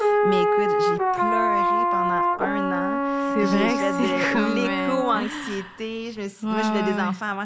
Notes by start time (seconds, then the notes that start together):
0.00 G#4
0.98 F#4
1.17 F4
2.44 C#4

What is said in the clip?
Mais écoute, j'ai pleuré pendant un an. C'est vrai fait de l'éco-anxiété. Je me suis dit, moi, je voulais des enfants avant.